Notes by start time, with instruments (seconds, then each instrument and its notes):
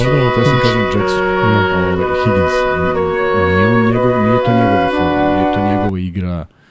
0.00 bassoon B3, clarinet F#4, oboe B4, flute D#5
0.95 bassoon F#3, oboe A#4, flute C#5
1.95 bassoon B3, oboe B4, flute D#5
2.93 bassoon A#3, oboe C#5, flute C#5
3.92 bassoon B3, oboe B4, flute D#5
4.42 bassoon C#4, flute F5
4.90 bassoon D4, flute F#5